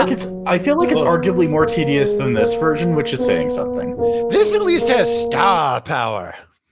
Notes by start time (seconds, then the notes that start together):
0.00 F#3
0.79 B3
1.59 A#3
1.95 G#3
2.35 A#3
3.17 B3
3.98 A#3
4.38 G#3
4.78 A#3